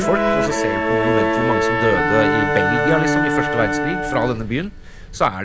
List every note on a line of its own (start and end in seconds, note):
0.00 0.49 G#3
0.00 1.93 E4
0.00 0.49 B4
0.00 0.48 E5
0.49 1.92 A3
0.49 4.33 A4
0.49 1.94 C#5
1.92 4.32 D3
1.92 4.33 D4
1.92 4.34 F#5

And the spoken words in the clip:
folk, og så ser du på monumentet hvor mange som døde i Belgia liksom, i første verdenskrig, fra denne byen. Så er